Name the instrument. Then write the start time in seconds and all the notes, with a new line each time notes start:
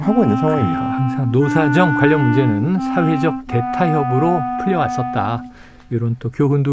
clarinet
0.00 C4
1.36 D4
2.72 C4
3.46 B3